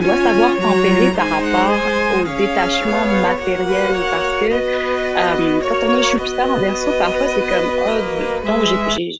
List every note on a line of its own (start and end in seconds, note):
0.00 0.58 C#4
0.00 0.58 F4
0.00 1.13 C#5
0.00 0.56 G#5
0.58 1.14 F#3
0.58 0.85 F#4
0.58 1.17 A#5
0.85 1.13 F4
1.13 2.25 G#3
1.13 1.69 D#4
1.13 2.25 C5
1.13 1.42 G#5
1.42 1.69 F#5
1.69 3.37 G#4
1.69 2.25 G#5
2.25 2.81 C#4
2.25 3.66 C#5
2.25 3.37 F5
2.84 3.38 B3
3.38 4.50 A#3
3.38 8.44 F#4
3.38 4.50 F#5
3.67 3.93 B4
3.93 4.49 C#5
4.50 5.61 B3
4.50 5.61 B4
4.50 5.62 D#5
5.61 6.17 A#3
5.61 6.17 C#5
5.61 6.18 C#5
6.17 7.86 B3
6.17 8.97 B4
6.17 8.42 D#5
7.89 8.42 A#3
8.42 8.98 G#3
8.42 8.98 G#4
8.42 8.98 E5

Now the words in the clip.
doit savoir tempérer par rapport au détachement matériel. Parce que euh, quand on a Jupiter en verso, parfois, c'est comme, oh, donc, j'ai,